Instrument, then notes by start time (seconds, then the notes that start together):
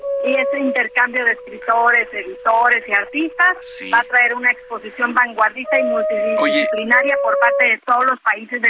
horn
0.00 C#5
0.80 B4
5.64 D#5
6.89 C#5